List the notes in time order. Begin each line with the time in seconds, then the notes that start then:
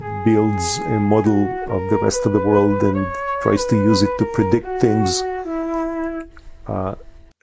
0.00 G#4
1.25 F#4
1.68 A#4
2.12 B4
2.94 C#5
3.56 B4
4.18 A#4
4.62 F#4
5.44 E4